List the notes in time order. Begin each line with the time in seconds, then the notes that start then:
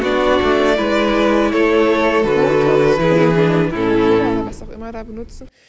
0.00 B3 D4 F#4 D5
0.42 A3
0.76 G#3 E4 B4
1.51 A3 A4 C#5
2.23 D3 F#4 B4
2.97 E3 E4 G#4
3.34 D4
3.70 A2 C#4 E4 A4